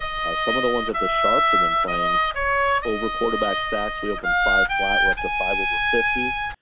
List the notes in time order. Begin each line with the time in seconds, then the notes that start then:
0.00 D#5
0.93 E5
1.87 D#5
2.35 C#5
2.81 D#5
4.23 F5
4.68 G5
5.16 G#5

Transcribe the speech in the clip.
Uh, some of the ones that the sharps have been playing over quarterback sacks, we opened five flat. We're up to five over 50.